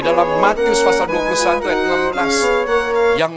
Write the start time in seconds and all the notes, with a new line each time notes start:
0.00 B3 F4 G#4 C#5
0.26 D#4
0.54 A#3 C#4 A#4 F#5
1.06 G#3 D#4 B4 G#5
1.37 F4
1.59 D#4 F#4 A#4 F#5
1.88 C5
2.12 C#4 G#4 C#5 F5
2.40 B3
2.66 A#3 A#4 F#5
2.94 F5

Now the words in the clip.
dalam Matius pasal 21 ayat 16 yang